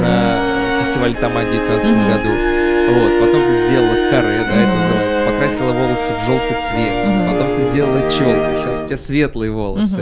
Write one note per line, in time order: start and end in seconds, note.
0.00 1.14 A#3
0.00 1.13 C#4
0.00 1.11 A#4
0.00 1.12 F#5
1.13 2.25 C4
1.13 2.24 D#4
1.13 2.25 G#4
1.13 3.34 G#5
2.24 3.32 D4
2.24 4.46 F4
2.24 4.46 A#4
3.32 4.43 D#4
3.32 5.56 F#5
4.46 5.58 G#3
4.46 6.68 D#4
4.46 5.55 C5
5.55 6.69 A#3
5.55 7.22 A#4
5.55 7.78 F5
6.72 7.78 A#2
6.72 7.80 D4
7.28 7.81 G#4
7.78 8.89 D#3
7.78 8.91 A#3
7.78 8.92 G4
7.78 8.90 D#5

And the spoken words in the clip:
на э, фестивале Тома в 2019 Мгм. году. Вот, потом ты сделала каре, да, это Мгм. называется. Покрасила волосы в желтый цвет. Мгм. Потом ты сделала челку. Сейчас у тебя светлые волосы.